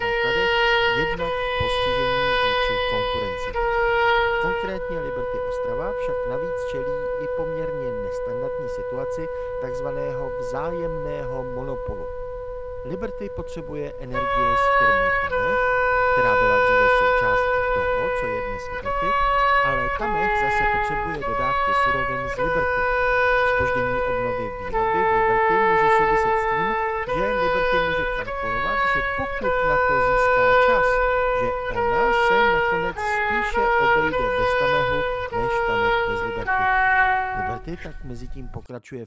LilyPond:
\new Staff \with { instrumentName = "oboe" } { \time 4/4 \tempo 4 = 51 ais'4 b'2 ais'4 | b'1~ | b'1 | cis''4 b'2. |
cis''4 gis'4 cis''4 b'4~ | b'4 a'2 b'4 | cis''4 b'2 ais'4 | gis'8 ais'8 b'4 ais'4 fis'4 | }